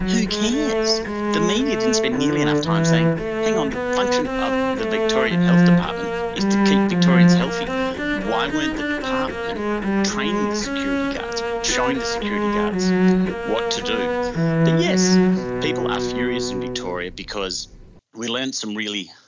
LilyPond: \new Staff \with { instrumentName = "cello" } { \time 4/4 \tempo 4 = 113 fis8 gis8 a4 gis4 a4 | d4 e4 a4 b4 | c'4 a4 f4 ais4 | g4 f4 ais8 c'8 d'8 ais8 |
dis'8 d'8 c'8 ais8 gis8 g8 gis4 | cis'4 ais4 b8 ais8 gis4 | fis4 ais4 b4 e4 | fis4 b,2. | }